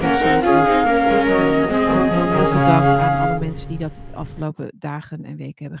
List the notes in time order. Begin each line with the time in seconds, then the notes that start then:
0.00 A#3 C#4 A#4 F#5
0.20 C4 D#4
0.41 C#4 F4 G#4 F5
0.65 C4 D#4
0.84 A#3 C#4 A#4
1.09 G#3
1.26 F#3 D#5
1.68 G#3 C4 G#4
1.91 F#3
2.11 F3 C#4
2.33 D#3
2.53 C#3 F5